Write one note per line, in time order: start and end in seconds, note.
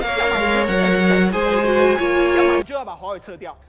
0.00 0.34 A#3
0.00 1.32 A#4
0.00 1.32 C#5
0.00 0.65 F5
0.35 0.68 G#3
0.66 1.33 F#3
0.66 1.31 F#5
1.32 1.98 G#3
1.32 1.64 G#4
1.32 1.97 C5
1.32 2.62 G#5
1.64 1.96 F#4
1.97 2.62 A#3
1.97 2.62 F4
1.97 2.62 C#5